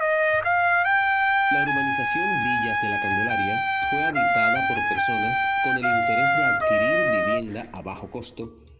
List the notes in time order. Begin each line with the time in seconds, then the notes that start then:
0.00 D#5
0.44 F5
0.84 G5
1.66 G#5
3.29 G5
4.14 F5
4.55 G5
4.75 G#5
4.96 G5
5.82 F5
6.61 D#5